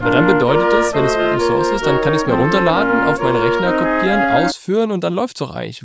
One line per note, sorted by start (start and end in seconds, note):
0.00 0.45 A#2
0.00 0.46 D4
0.00 0.45 F4
0.00 0.47 A#4
0.45 0.90 A#3
0.45 0.91 F4
0.45 0.91 A#4
0.45 0.92 D5
0.91 1.36 A3
0.91 1.15 F#4
0.91 1.37 C5
0.91 1.37 D#5
1.15 1.79 F4
1.37 1.80 A#3
1.37 2.28 A#4
1.37 1.57 C#5
1.57 1.80 C5
1.79 2.26 D#3
1.79 2.01 F#4
1.86 2.30 C#5
2.02 2.23 D#4
2.23 2.71 F3
2.23 2.46 C4
2.30 2.73 A4
2.30 2.71 C5
2.50 2.61 C#4
2.64 2.71 D#4
2.71 3.18 A#2
2.71 3.17 C#4
2.71 3.18 F4
2.71 3.16 A#4
3.16 3.63 A#3
3.16 3.61 F4
3.16 3.83 A#4
3.16 3.61 C#5
3.61 4.07 C4
3.61 4.07 D#4
3.61 4.05 D#5
3.83 4.50 G#4
4.05 4.30 C#4
4.05 4.52 C#4
4.05 4.51 F5
4.32 4.52 D#4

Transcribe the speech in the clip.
Aber dann bedeutet es, wenn es Open Source ist, dann kann ich es mir runterladen, auf meinen Rechner kopieren, ausführen und dann läuft es doch eigentlich.